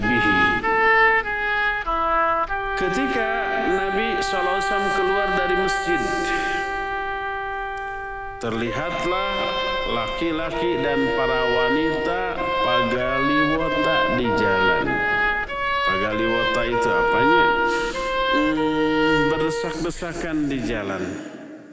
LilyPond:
\new Staff \with { instrumentName = "oboe" } { \time 4/4 \tempo 4 = 97 gis'4 a'4 gis'4 e'4 | g'1~ | g'1~ | g'2 c''2~ |
c''4 ais'2. | c''4 cis''4 c''4 ais'4 | gis'4 cis''4 c''4 ais'4~ | ais'4 c''4 ais'2 | }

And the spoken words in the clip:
bihi. Ketika Nabi SAW keluar dari masjid, Terlihatlah laki-laki dan para wanita pagaliwota di jalan. Pagaliwota itu apanya? Hmm, berdesak-desakan di jalan.